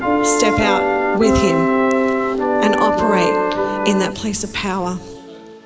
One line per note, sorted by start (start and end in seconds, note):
0.00 0.62 D4
0.00 0.60 F4
0.00 0.60 A4
0.00 1.18 F5
0.60 1.21 B3
0.60 1.21 D4
0.60 2.95 G4
1.20 2.37 C4
1.20 2.40 C4
1.20 2.37 E5
2.37 2.94 B3
2.37 4.13 D4
2.37 2.98 D5
2.94 3.53 F#3
2.94 3.56 A4
2.94 3.56 C5
3.55 4.14 G3
3.55 4.16 G4
3.55 4.15 B4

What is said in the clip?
step out with Him and operate in that place of power.